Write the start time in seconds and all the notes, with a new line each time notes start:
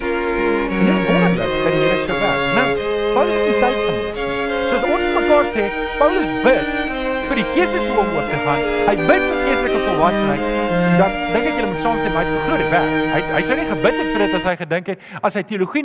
0.00 A#3 C#4 F4 A#4
0.36 G#3
0.69 F#3 A#4 C#5
1.01 F3
1.36 D#3 F#4 C5 D#5
2.07 C#3 G#4 C#5 F5
2.74 G#3 C5 D#5
4.14 C#4 C#5 F5
4.47 C5
4.81 D4 F4 A#4
5.52 D#4 G5
6.54 D4
6.88 C4 C5
7.25 A#3
7.57 G#3 F5
8.26 A#3 D4 A#4
8.63 G#4
8.96 B3 G4 G5
9.31 F5
9.63 C4 D#4 D#5
10.01 G3
10.35 G#3 C5 F5
10.69 F3
11.01 A#3 D4 A#4
11.72 D#3 D#4 G5
13.77 D#4 A#5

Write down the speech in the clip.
En dit is wonderlik dat die Here so werk. Nou, Paulus het nie tyd gemors nie. So as ons vir mekaar sê Paulus bid vir die geestelike oom oop te gaan, hy bid vir geestelike volwassenheid, dan dink ek julle moet saamstem hy het geglo dit werk. Hy hy sou nie gebid het vir dit as hy gedink het as hy teologie